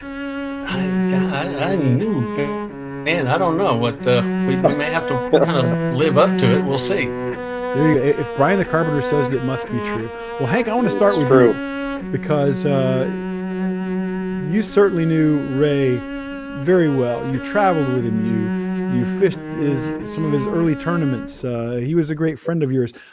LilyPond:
\new Staff \with { instrumentName = "cello" } { \time 4/4 \tempo 4 = 90 cis'4 fis4 cis4 gis4 | cis2 fis4 b4 | e4 fis4 b,4 b4 | ais4 b4 ais8 gis8 ais4 |
b4 cis'4 fis2~ | fis2 cis'2~ | cis'4 ais4 cis'4 fis4~ | fis4 dis4 gis4 cis'4 | }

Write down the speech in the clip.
I, God, I, I you, man, I don't know what uh, we, we may have to kind of live up to it. We'll see. There you go. If Brian the Carpenter says it, it must be true. Well, Hank, I want to start It's with true. you because uh, you certainly knew Ray very well. You traveled with him. You you fished his some of his early tournaments. Uh, he was a great friend of yours.